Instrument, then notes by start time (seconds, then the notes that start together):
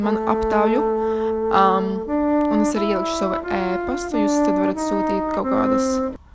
bassoon
0.02 A3
2.06 D4
2.74 E4
3.42 F4
4.11 D4
4.74 D#4
5.42 C4